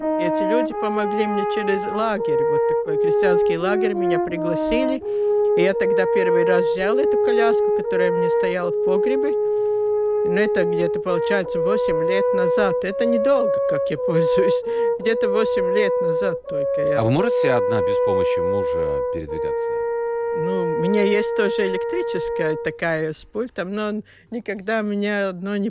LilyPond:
\new Staff \with { instrumentName = "horn" } { \time 4/4 \tempo 4 = 84 dis'4 gis'2 ais'4 | gis'4 fis'8 f'8 dis'4 gis'4 | ais'4. gis'4. ais'4 | gis'2.~ gis'8 ais'8 |
b'2 cis''4. b'8~ | b'8 ais'8 b'2 cis''4 | b'2. ais'4~ | ais'1 | }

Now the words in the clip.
И эти люди помогли мне через лагерь, вот такой крестьянский лагерь, меня пригласили. И я тогда первый раз взял эту коляску, которая мне стояла в погребе. Но это где-то, получается, 8 лет назад. Это недолго, как я пользуюсь. Где-то 8 лет назад только я. А вы можете одна без помощи мужа передвигаться? Ну, у меня есть тоже электрическая такая с пультом, но он никогда меня одно не